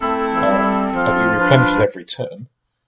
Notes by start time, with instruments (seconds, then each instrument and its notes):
0.00 bassoon A3, clarinet C4, oboe E4, flute A4
0.47 bassoon G3
0.92 bassoon F3, oboe F4
1.38 clarinet D4, flute B4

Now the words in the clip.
It's not bad. Um, and it replenishes every turn.